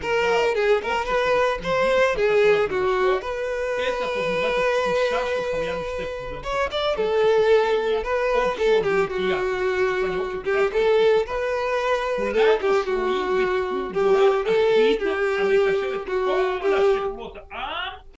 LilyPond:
\new Staff \with { instrumentName = "violin" } { \time 4/4 \tempo 4 = 112 ais'4 gis'8 ais'8 b'4 c''4 | gis'4 fis'4 b'2~ | b'1 | cis''8 d''8 a'2 b'4 |
a'8 g'8 fis'2~ fis'8 g'8 | a'4 b'2 a'8 g'8 | fis'2 g'4 a'4 | g'2 fis'4 g'4 | }